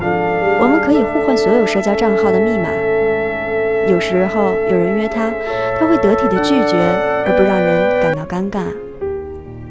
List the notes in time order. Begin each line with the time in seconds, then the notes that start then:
0.00 F3 D4 A4 F5
0.41 G3
0.47 G#4
0.90 A3 A4 E5
1.82 C#4
5.45 A4 C#5
6.35 D4 D5 F#5
6.82 C#4
7.25 B3 B4 G5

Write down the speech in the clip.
我们可以互换所有社交账号的密码。有时候有人约她，她会得体的拒绝，而不让人感到尴尬。